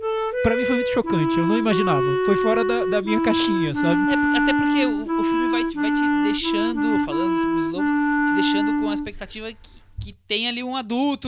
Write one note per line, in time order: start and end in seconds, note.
0.00 0.32 A4
0.32 1.00 B4
1.03 1.67 E4
1.67 3.02 F#4
3.03 3.71 E4
3.71 5.04 D4
5.04 5.72 E4
5.72 6.40 D4
6.40 6.73 E4
6.73 7.07 D4
7.08 7.73 E4
7.73 9.08 D4